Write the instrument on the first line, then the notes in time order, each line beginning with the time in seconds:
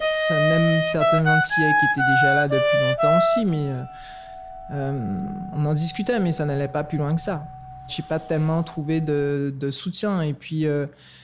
clarinet
0.00 D#5
0.98 E5
1.24 F#5
1.49 G#5
1.97 F#5
2.49 D5
2.97 E5
3.43 F#5